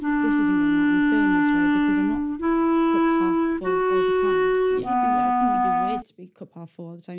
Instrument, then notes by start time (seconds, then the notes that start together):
clarinet
0.00 D4
2.39 E4
3.61 F#4
4.81 B3